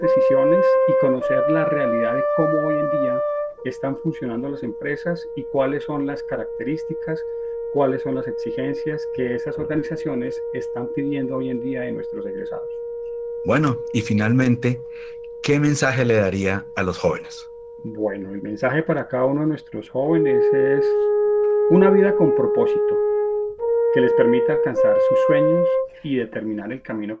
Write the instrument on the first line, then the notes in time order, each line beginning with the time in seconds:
horn
0.00 C5
1.20 D5
3.57 A#4
20.05 G#4
23.58 A#4
24.74 C5